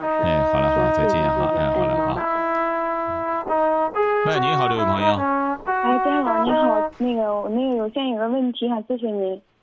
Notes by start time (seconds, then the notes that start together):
0.00 D#4
2.16 E4
3.48 D#4
3.95 G#4
4.34 F#4
4.77 E4
4.99 D#4
5.16 C#4
5.66 F#4
6.25 E4
6.48 D#4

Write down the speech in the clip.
哎，好了，好，再见哈！哎，好了，好。好。喂，你好，这位朋友。哎，金老师你好，那个我那个有现有个问题想咨询您。